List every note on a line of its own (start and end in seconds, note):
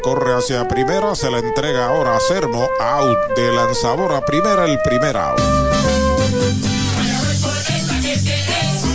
0.00 0.47 B4
0.49 0.70 F#4
0.70 0.89 G4
0.89 1.13 A4
1.18 1.40 A#4
1.40 1.64 A4
1.65 1.87 B4
1.87 2.33 C5
2.34 2.57 A#4
2.58 2.81 C5
2.81 3.28 D5
3.28 3.73 C5
3.73 3.96 A#4
3.96 4.19 C5
4.20 4.65 D5
4.65 5.12 D#5
5.12 5.82 D5
5.82 6.28 C5
6.30 6.54 B4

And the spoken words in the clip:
corre hacia primera, se la entrega ahora a Sermo. Out de lanzador a primera, el primer out.